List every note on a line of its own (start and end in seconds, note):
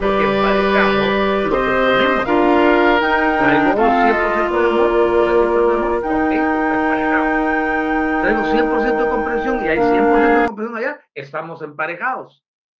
0.00 1.49 G3
0.00 2.24 G4
0.00 1.51 B4
0.00 1.50 D5
1.49 2.24 C4
1.49 2.26 C5
1.49 2.25 D#5
2.25 3.01 D4
2.25 2.99 F4
2.25 3.76 A#4
2.25 3.00 F5
2.99 3.36 D#4
2.99 3.75 D#4
2.99 3.75 G5
3.37 3.75 D4
3.75 4.14 C4
3.75 4.50 F4
3.75 4.50 A4
3.75 4.11 F5
4.11 6.03 F4
4.11 4.48 D#5
4.50 6.02 A#3
4.50 10.13 A#4
4.50 6.00 D5
6.01 8.28 D#4
6.01 9.75 D#4
6.01 9.75 G5
8.28 9.75 D#3
9.75 10.48 A#3
9.75 10.48 D4
9.75 10.48 F5
10.13 10.48 G#4